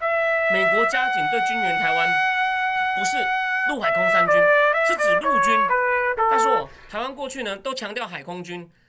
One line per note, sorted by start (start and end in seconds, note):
0.00 0.91 E5
0.91 3.77 F#5
3.82 4.26 E5
4.26 4.73 D5
4.73 4.97 E5
4.98 5.21 D5
5.23 5.69 C#5
5.69 6.16 B4
6.17 6.65 A4